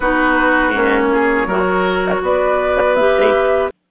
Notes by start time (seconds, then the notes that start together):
0.00 B3 D#4 F#4 B4
0.73 A#3 C#4 C#5
1.11 G#4
1.46 F#3 F#4 A#4
2.21 B3 B4 D5
2.95 G4 E5